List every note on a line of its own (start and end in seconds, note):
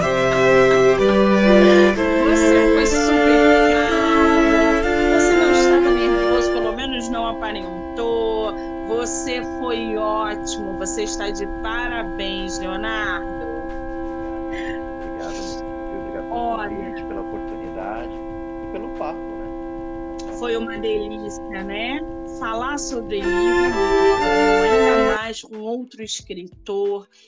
0.00 0.98 C3
0.00 1.44 G4
0.00 0.98 C5
0.00 0.97 E5
0.98 1.95 G3
0.98 1.95 B4
0.98 1.95 D5
1.44 1.92 F4
1.95 2.91 A3
1.95 2.90 E4
1.95 5.82 A4
1.95 2.93 C5
2.90 3.86 D4
2.90 3.88 D4
2.90 3.90 F5
3.88 4.83 C#4
3.88 4.83 E4
3.88 4.82 E5
4.82 5.31 D4
4.82 6.77 F4
4.82 5.79 F5
5.33 5.82 C4
5.79 6.79 A#3
5.79 6.78 D5
5.79 23.21 G5
6.78 23.24 C4
6.78 23.24 E4
6.78 24.20 C5
23.22 23.69 F4
23.22 23.73 F4
23.22 25.16 A5
23.69 24.18 E4
23.69 24.22 G4
24.18 24.67 D4
24.18 25.17 A4
24.18 24.68 F5
24.68 25.17 C4
24.68 25.16 E5